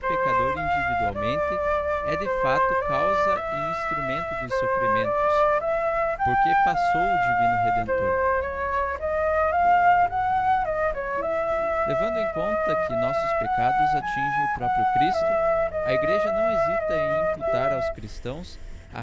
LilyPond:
\new Staff \with { instrumentName = "flute" } { \time 4/4 \tempo 4 = 107 c''4 f''4 d''2 | c''4 d''4 e''2 | c''4 d''4 e''4 g''4 | f''2 c''4 cis''4 |
dis''4 f''4 fis''4 dis''8 cis''8 | e''2 dis''4 e''4 | fis''4 gis''4 fis''4 e''4 | dis''4 e''4 dis''4 e''4 | }